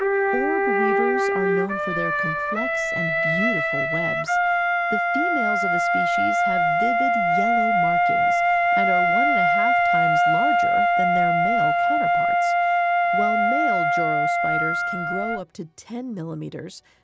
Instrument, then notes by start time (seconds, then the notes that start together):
trumpet
0.00 G4
1.69 D5
2.54 E5
4.27 F5